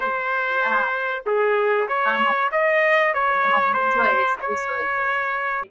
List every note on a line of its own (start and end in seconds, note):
0.00 1.24 C5
1.26 1.88 G#4
1.88 2.50 C#5
2.51 3.14 D#5
3.14 3.73 C#5
3.73 4.36 C5
4.41 5.64 C#5